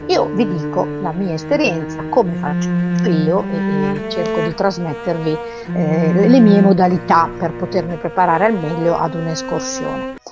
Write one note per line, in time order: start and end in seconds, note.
0.00 1.12 D3
1.12 2.25 D#3
2.25 3.38 F3
3.40 3.96 G3
3.96 4.51 A3
4.51 5.64 A#3
5.67 6.76 F3
6.76 7.89 A#2
7.91 9.03 A#3
9.03 10.16 C4